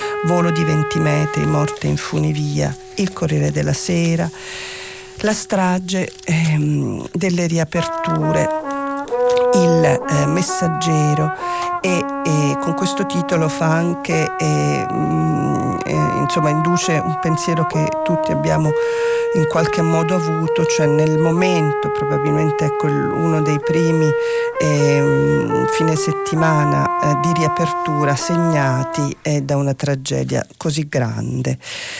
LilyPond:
\new Staff \with { instrumentName = "trombone" } { \time 4/4 \tempo 4 = 66 gis'2 fis'2~ | fis'1~ | fis'8 e'8 dis'8 cis'8 b4 cis'8 fis'8~ | fis'8 f'8 cis'2~ cis'8 fis'8~ |
fis'4. f'4 fis'8 f'8 dis'8~ | dis'8 ais'4 gis'4 ais'4 gis'8~ | gis'2 ais'4 c''16 ais'8. | a'8 g'8 f'2 e'4 | }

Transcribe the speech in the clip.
Volo di 20 metri, Morte in funivia, Il Corriere della Sera, la strage ehm, delle riaperture il eh, messaggero. E, e, con questo titolo fa anche eh, mh, mm, eh, insomma induce un pensiero che tutti abbiamo in qualche modo avuto cioè nel momento probabilmente ecco uno dei primi ehm, fine settimana eh, di riapertura segnati da una tragedia così grande